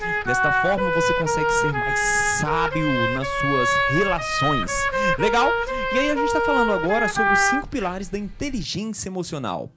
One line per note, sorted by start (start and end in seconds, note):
0.00 0.25 G#4
0.25 0.74 F#4
0.77 1.24 B4
1.24 1.72 A#4
1.72 2.46 G#4
2.46 2.70 A#4
2.71 3.20 C5
3.21 4.17 C#5
4.17 4.66 D#5
4.67 4.91 C#5
4.92 5.16 C5
5.18 5.66 A#4
5.66 6.15 C5
6.15 6.88 A#4
6.88 7.12 G#4
7.15 7.64 G4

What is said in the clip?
Desta forma, você consegue ser mais sábio nas suas relações. Legal? E aí, a gente está falando agora sobre os cinco pilares da inteligência emocional.